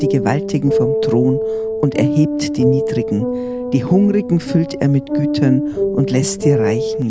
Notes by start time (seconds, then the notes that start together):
0.00 G3
0.66 A3
1.94 D4
2.58 A3
3.19 B3
4.46 C#4
5.08 D4
5.75 G3
6.40 A3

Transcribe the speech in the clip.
die Gewaltigen vom Thron und erhebt die Niedrigen. Die Hungrigen füllt er mit Gütern und lässt die Reichen